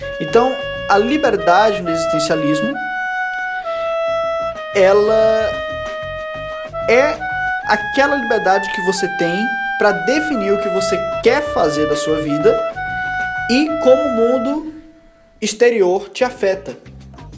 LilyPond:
\new Staff \with { instrumentName = "clarinet" } { \time 4/4 \tempo 4 = 132 cis''2. dis''4 | e''4 cis''4 fis''2 | e''2 dis''2~ | dis''2~ dis''8. e''4 fis''16~ |
fis''8. gis''2 a''4 g''16~ | g''4.~ g''16 fis''4 e''4~ e''16~ | e''8. d''2~ d''16 e''4 | fis''2 e''2 | }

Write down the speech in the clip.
Então, a liberdade no existencialismo ela é aquela liberdade que você tem para definir o que você quer fazer da sua vida e como o mundo exterior te afeta.